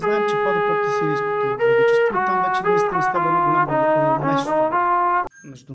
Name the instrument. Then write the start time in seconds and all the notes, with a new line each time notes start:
trombone
0.02 G#4
1.58 A#4
2.13 F#4
2.63 G#4
2.91 F#4
3.14 F4
3.67 D#4
4.21 C#4
4.45 D#4
4.71 F4